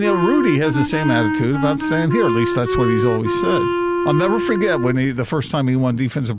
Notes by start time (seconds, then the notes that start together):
0.00 F4
0.60 D#4
0.72 D4
0.88 D#4
1.49 C#4
1.76 D#4
2.06 F4
2.61 F#4
3.22 F4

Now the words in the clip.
you know, Rudy has the same attitude about staying here. At least that's what he's always said. I'll never forget when he the first time he won Defensive